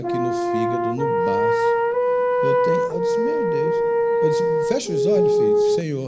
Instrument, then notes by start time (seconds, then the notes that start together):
horn
0.02 F4
0.97 A#4
1.93 B4
2.90 A#4
4.85 G#4